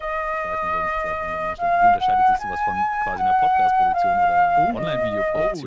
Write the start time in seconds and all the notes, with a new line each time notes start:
0.00 D#5
1.58 F5
1.98 F#5
2.38 G#5
3.16 F#5
3.93 F5
4.75 D#5